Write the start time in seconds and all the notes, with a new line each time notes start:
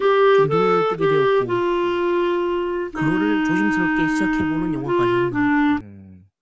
0.00 G4
0.48 A4
0.98 G4
1.46 F4
2.93 D#4
4.85 F4
5.31 D4